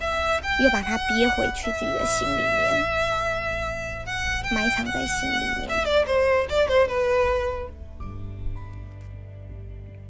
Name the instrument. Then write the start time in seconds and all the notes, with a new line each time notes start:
violin
0.00 E5
0.42 G5
0.82 F#5
1.62 E5
4.05 F#5
4.43 G5
4.86 F#5
5.68 E5
5.85 D5
6.06 C5
6.49 D5
6.68 C5
6.88 B4